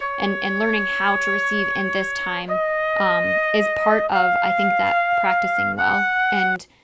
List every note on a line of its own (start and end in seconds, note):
0.00 2.44 C#5
2.48 4.12 D#5
4.12 5.77 F5
5.77 6.56 F#5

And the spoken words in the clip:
And and learning how to receive in this time um, is part of I think that practicing well and